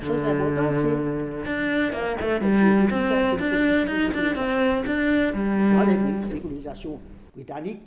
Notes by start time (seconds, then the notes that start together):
0.00 D3
1.45 D4
1.92 A#3
2.20 A3
2.41 G3
2.90 C4
3.39 D4
3.87 D#4
4.13 D4
4.35 C4
4.86 D4
5.33 G3